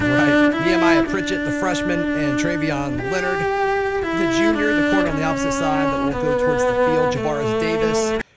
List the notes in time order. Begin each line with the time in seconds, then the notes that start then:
0.00 D4
0.52 E4
1.06 D4
2.98 G4
4.02 E4
4.54 D4
5.09 C#4
6.12 B3
7.16 A3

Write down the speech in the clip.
Right. Nehemiah Pritchett, the freshman, and Travion Leonard, the junior, the corner on the opposite side that will go towards the field. Javaris Davis,